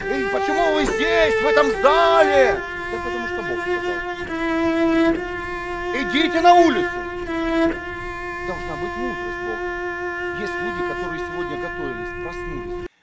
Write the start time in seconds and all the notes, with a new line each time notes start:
0.00 G4
0.88 A4
1.74 G4
2.55 F4
4.27 E4
5.15 F4
7.27 E4
7.72 F4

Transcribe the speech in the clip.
Эй, почему вы здесь, в этом зале? Да потому что Бог сказал. Идите на улицу. Должна быть мудрость Бога. Есть люди, которые сегодня готовились, проснулись,